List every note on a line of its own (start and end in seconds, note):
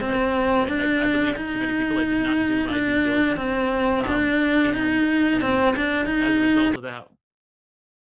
0.00 0.67 C4
0.67 1.35 D4
1.36 2.69 D#4
2.69 3.36 D4
3.36 4.03 C4
4.07 4.73 D4
4.73 5.41 D#4
5.41 5.75 C4
5.76 6.05 D4
6.05 6.73 D#4